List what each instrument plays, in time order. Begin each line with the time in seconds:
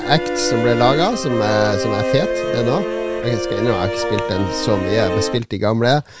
0.00 cello D4, viola F4, violin B4 F5
1.08 cello C4, viola G4, violin C5 D#5
2.16 cello A3, viola F4
3.23 cello A#3, violin D5
3.75 violin A#4
4.29 cello C4, viola D#4, violin D#5
4.82 violin A4